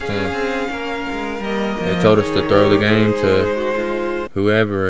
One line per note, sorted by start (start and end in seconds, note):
0.00 0.32 C#4
0.00 1.42 C#4
0.00 0.70 G#4
0.00 1.43 F5
0.32 0.68 C4
0.70 1.06 A#3
0.70 2.13 A#4
1.11 1.39 G#3
1.39 1.75 G3
1.39 2.15 A#3
1.39 2.14 D#5
1.79 2.13 F3
2.13 2.85 D#3
2.13 4.27 D#4
2.13 2.50 G#4
2.13 2.85 C#5
2.51 2.85 G4
2.85 4.27 G#3
2.85 3.56 G#4
2.85 4.27 C5
3.56 3.74 F#4
3.75 4.27 F4